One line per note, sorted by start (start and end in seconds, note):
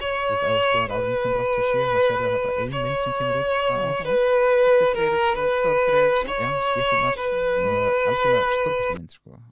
0.00 0.88 C#5
0.88 2.67 B4
2.72 4.05 C#5
4.05 4.94 B4
4.94 5.35 A#4
5.35 6.24 B4
6.27 7.16 C#5
7.16 8.95 B4